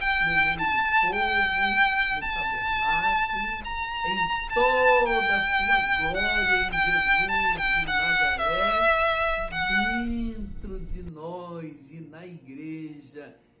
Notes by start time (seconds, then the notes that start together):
0.00 G5
0.58 A5
1.12 G5
2.21 A5
3.64 A#5
4.49 A5
5.05 G5
6.14 F#5
6.72 G5
7.28 A5
7.57 G5
7.87 F#5
8.38 E5
9.51 F#5